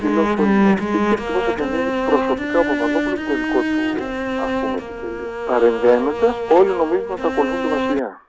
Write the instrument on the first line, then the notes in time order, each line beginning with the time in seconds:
cello
0.00 G#3
0.37 G3
0.79 G#3
1.18 A#3
1.59 C4
2.37 D4
3.17 D#4
3.99 C4
4.78 A#3
7.17 C4